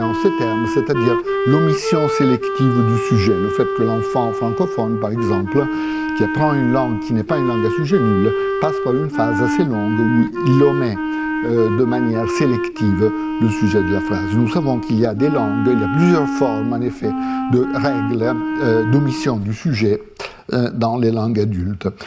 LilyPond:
\new Staff \with { instrumentName = "clarinet" } { \time 4/4 \tempo 4 = 99 e'4. f'8 g'4 a'4 | g'1~ | g'8 f'8 dis'2. | f'4 g'2 d'4 |
dis'4 f'4 dis'4 f'8 dis'8 | f'4 dis'2.~ | dis'4 cis'2. | c'4 cis'4 dis'2 | }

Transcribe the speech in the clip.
en ces termes, c'est-à-dire l'omission sélective du sujet. Le fait que l'enfant francophone, par exemple, qui apprend une langue qui n'est pas une langue à sujet nul, passe par une phase assez longue où il omet euh, de manière sélective le sujet de la phrase. Nous savons qu'il y a des langues, il y a plusieurs formes en effet de règles euh, d'omission du sujet dans les langues adultes.